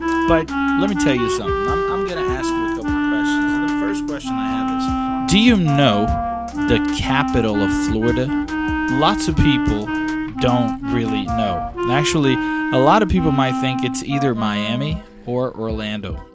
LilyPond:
\new Staff \with { instrumentName = "clarinet" } { \time 4/4 \tempo 4 = 128 e'4 cis'4 d'8 fis'8 g'4~ | g'8 fis'8 e'4 d'2~ | d'4 c'2. | ais2 d'4 c'4 |
d'4 dis'8 d'8 dis'2 | d'4 dis'4 c'4 cis'8 c'8 | ais4 f'4 dis'2 | c'2 ais8 gis4. | }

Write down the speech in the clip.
But let me tell you something. I'm, I'm going to ask you a couple of questions. And the first question I have is Do you know the capital of Florida? Lots of people don't really know. Actually, a lot of people might think it's either Miami or Orlando